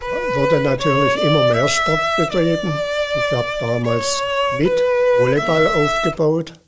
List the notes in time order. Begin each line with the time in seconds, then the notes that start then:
0.01 B4
0.78 C#5
1.16 D5
1.53 E5
2.30 D5
3.84 C#5
4.64 B4
5.36 E5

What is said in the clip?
wurde natürlich immer mehr Sport betrieben. Ich habe damals mit Volleyball aufgebaut,